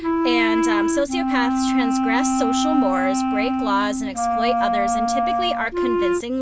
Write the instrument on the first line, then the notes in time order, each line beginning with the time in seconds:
clarinet
0.00 E4
1.06 C4
4.13 A#3
5.71 F4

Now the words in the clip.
And um, sociopaths transgress social mores, break laws, and exploit others, and typically are convincing